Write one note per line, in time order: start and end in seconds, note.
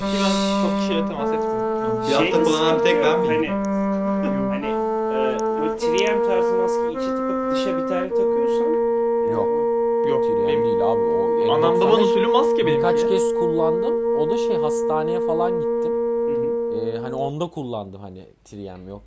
0.00 1.12 G3
1.17 2.29 A3
2.29 3.44 A#3
3.46 4.60 G3
4.60 5.75 A3
5.80 6.92 A#3
6.92 8.08 C4
8.08 17.30 A#3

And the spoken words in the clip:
Ki ben çok kişiyle temas etmiyorum. Bir hafta Şeyde kullanan bir tek ben miyim? Hani. Hani e, böyle 3M tarzı maske içi tıkıp dışa bir tane takıyorsan e, Yok. Yok. Tiryem Benim değil abi. O anam N95 baban usulü maske benimki. Birkaç ya. kez kullandım. O da şey hastaneye falan gittim. Hı hı. Ee, hani onda kullandım hani Triyem yok.